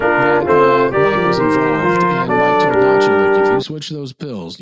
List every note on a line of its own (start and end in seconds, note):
0.00 0.45 A#3
0.00 0.45 D4
0.00 0.92 F4
0.00 0.45 A#4
0.45 0.91 A3
0.45 0.90 C4
0.45 0.92 C5
0.90 1.14 G3
0.90 1.81 G4
0.90 2.28 A#4
0.90 1.37 D5
1.15 1.36 F3
1.36 1.81 D#3
1.36 2.28 C5
1.81 2.26 F3
1.81 2.27 F4
2.26 2.71 F#3
2.26 3.62 D4
2.26 2.72 A4
2.26 2.69 D5
2.69 3.62 G3
2.69 3.62 G4
2.69 3.60 A#4